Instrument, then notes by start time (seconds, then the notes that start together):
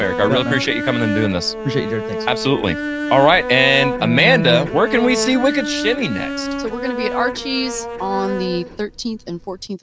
cello
0.00 B3
0.32 C#4
0.66 D4
1.30 A3
2.65 D4
3.35 B3
3.99 E3
4.69 A3
5.32 D4
6.01 C#4
6.68 B3
7.36 A#3
7.99 B3